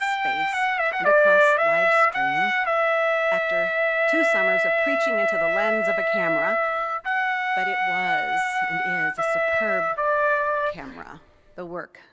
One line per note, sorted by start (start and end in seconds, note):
0.00 0.53 G5
0.53 0.78 F#5
0.78 0.91 E5
0.92 1.04 F#5
1.04 1.57 D5
1.58 2.11 E5
2.13 2.65 F#5
2.65 7.04 E5
7.04 9.17 F#5
9.17 9.96 E5
9.96 10.76 D5